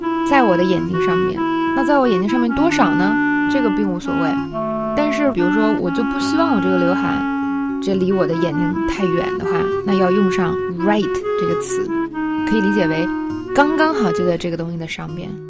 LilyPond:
\new Staff \with { instrumentName = "clarinet" } { \time 4/4 \tempo 4 = 134 e'2 fis'4 e'4~ | e'8 fis'8 e'8 cis'8 d'2~ | d'4 cis'4 a2 | d'4 cis'2.~ |
cis'2 fis'8 e'8 d'8 e'8 | fis'4 g'4 fis'2 | e'8 fis'8 gis'4 fis'8 e'8 dis'4~ | dis'2 fis'4 gis'4 | }